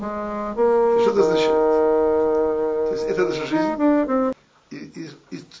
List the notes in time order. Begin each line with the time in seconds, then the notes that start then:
0.00 G#3
0.55 A#3
1.16 D#3
3.50 D#4
3.78 D4
4.07 C4